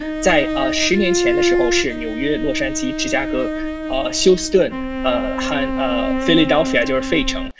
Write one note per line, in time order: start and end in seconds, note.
0.00 0.93 D#4
0.93 1.87 F4
1.87 4.69 D#4
4.69 7.50 C4